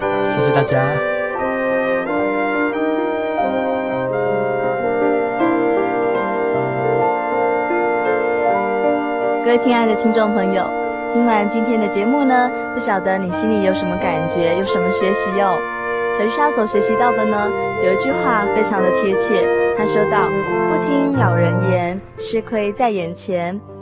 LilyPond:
<<
  \new Staff \with { instrumentName = "trumpet" } { \time 4/4 \tempo 4 = 88 g''4 d''4 dis''4 f''4 | g''2 f''2~ | f''1~ | f''1~ |
f''2.~ f''8 g''8~ | g''4. f''8 dis''8 d''4.~ | d''8 c''4 f''2 dis''8 | d''8 dis''8 c''2 ais'4 | }
  \new Staff \with { instrumentName = "horn" } { \time 4/4 b'8 c''8 d''4 c''4 ais'4~ | ais'4 c''2 ais'4~ | ais'1~ | ais'1~ |
ais'1~ | ais'8 c''2 ais'4.~ | ais'8 c''4 ais'8 c''8 a'8 ais'8 c''8 | f'4 g'4 f'8 dis'8 d'4 | }
  \new Staff \with { instrumentName = "trombone" } { \time 4/4 d'4 g'2 f'4 | dis'2. d'4~ | d'1~ | d'1~ |
d'2.~ d'8 dis'8~ | dis'4. f'2~ f'8~ | f'2~ f'8 dis'8 d'8 c'8 | ais4. a16 g16 a4 f4 | }
  \new Staff \with { instrumentName = "tuba" } { \time 4/4 g8 a8 b4 c'4 d'4 | dis'4 c'4 gis4 ais4~ | ais1~ | ais1~ |
ais2.~ ais8 dis'8 | d'8 c'8 ais8 a4 ais4.~ | ais8 a4 g8 a8 f8 g8 a8 | ais4 dis4 f4 ais,4 | }
>>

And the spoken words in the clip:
谢谢大家。各位亲爱的听众朋友，听完今天的节目呢，不晓得你心里有什么感觉，有什么学习哦？小丽莎所学习到的呢，有一句话非常的贴切。她说道：“不听老人言，吃亏在眼前。”